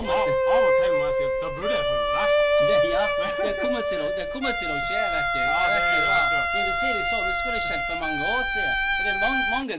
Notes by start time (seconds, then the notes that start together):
0.03 C5
1.61 D5
4.40 F5
8.01 G5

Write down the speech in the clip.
av, av og til må jeg si at da burde det faktisk være sånn. Det, ja, det kommer, til å, det kommer til å skje, vet du. Ja, det vet verste. Når du sier det sånn, det skulle skjedd for mange år siden. Og det er mange, mange